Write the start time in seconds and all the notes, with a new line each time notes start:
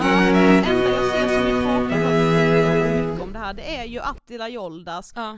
0.00 F#3 C#4 A#4 F#5
0.33 E5
0.62 B2 B3 F#4 D#5
1.88 E3 G#4 E5